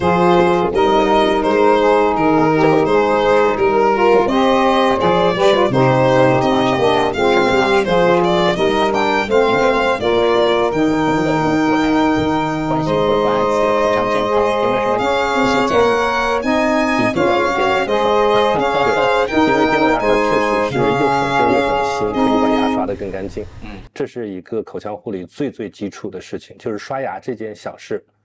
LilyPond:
<<
  \new Staff \with { instrumentName = "violin" } { \time 4/4 \tempo 4 = 84 c''4 dis''4 c''4 ais'4 | c''4 ais'4 dis''4 d''4 | c''4 dis''4 f''4 c''8 d''8 | dis''8 g''8 f''4 d''4 g''4~ |
g''2 dis''2~ | dis''4 f''4 fis''4 gis''4 | f''4 dis''4 f''4 g''4 | gis''4 f''2 dis''4 | }
  \new Staff \with { instrumentName = "saxophone" } { \time 4/4 gis'4 ais'4. gis'4 g'8 | gis'4 ais'4 c''4. b'8 | g'2 f'8 g'8 gis'4 | ais'4 c''4 ais'2~ |
ais'2 c''2~ | c''4 cis''2 dis''4 | cis''4 c''4 cis''8 c''8 ais'4 | c''4 gis'2. | }
  \new Staff \with { instrumentName = "saxophone" } { \time 4/4 f'4 dis'2.~ | dis'4. f'8 g'4 gis'8 g'16 f'16 | dis'4. d'8 c'4 f'4 | dis'8 d'8 c'4 f'4 dis'4~ |
dis'1 | gis'2 ais'4 dis'4 | f'8 fis'8 gis'2 dis'4~ | dis'4 cis'2 dis'4 | }
  \new Staff \with { instrumentName = "tuba" } { \time 4/4 f4 g4 gis4 dis4 | gis4 g4 c'4 f8 g8 | c4 c'8 ais8 gis8 g8 f4 | g4 a4 ais4 dis4 |
dis'4 dis4 gis2~ | gis4 cis'8 c'8 ais4 c'4 | cis'4 gis4 cis'4 dis'4 | gis4 cis4 cis'4 c'4 | }
>>